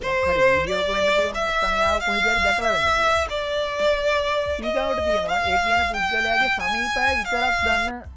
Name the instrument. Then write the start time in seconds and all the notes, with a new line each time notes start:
violin
0.02 C5
0.66 D5
1.34 E5
2.00 F5
2.61 E5
3.29 D5
4.62 D#5
5.28 F5
5.93 G5
6.59 G#5
7.25 F5